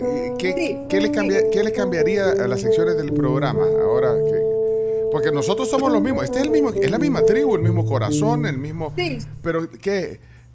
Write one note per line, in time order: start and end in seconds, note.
0.00 0.44 B3
0.44 0.88 C#4
0.89 1.32 D4
1.32 1.75 A3
1.75 1.96 B3
1.96 2.18 A3
2.23 2.62 G3
2.62 3.07 A3
3.08 3.52 D3
3.53 5.83 A3
5.83 6.05 D4
6.09 6.27 C#4
6.27 6.47 B3
6.47 6.69 A3
6.74 6.92 G3
6.92 7.15 E3
7.16 7.60 A3
7.60 8.04 A2
8.05 8.49 D3